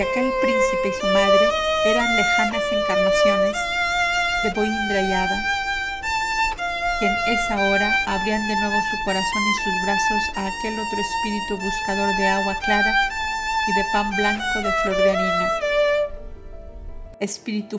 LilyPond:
\new Staff \with { instrumentName = "violin" } { \time 4/4 \tempo 4 = 119 c''2 d''4 dis''4 | f''4 d''2 f''4~ | f''4 g''2. | a''4 f''2 g''4 |
a''2 ais''8 c'''8 a''4~ | a''8 ais''2~ ais''8 a''4~ | a''4 g''4 a''2 | g''8 fis''8 e''8 d''8 e''4 d''4 | }